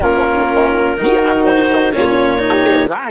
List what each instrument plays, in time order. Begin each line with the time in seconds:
0.00 bassoon A#3, cello C#4, saxophone F4, clarinet A#4
0.97 bassoon D#3, cello D#4, saxophone F#4
1.44 clarinet C5
1.92 bassoon A#2, cello C#4, saxophone F4, clarinet C#5
2.38 cello D#4
2.45 saxophone G4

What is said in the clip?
o apóstolo Paulo via a condição dele, apesar